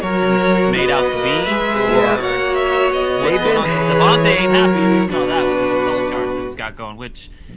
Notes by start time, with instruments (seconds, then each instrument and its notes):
0.00 cello F#3, viola F#4, violin A#4 C#5
0.74 cello B3, violin B4 D#5
1.11 cello A#3
1.45 cello G#3, viola G#4, violin E5
2.17 cello A#3, viola F#4, violin C#5 F#5
2.54 violin E5
2.91 cello B3, violin D#5
3.28 viola G#4, violin B4
3.45 viola A4
3.62 cello E3, viola G#4, violin C#5
4.35 cello F#3, viola F#4, violin A#4
4.74 viola E4
5.08 cello B2, viola D4, violin F#4 B4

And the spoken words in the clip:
he's made out to be? Or what's They've going been- on? Because Davante ain't happy, and you saw that with his assault charge that he's got going, which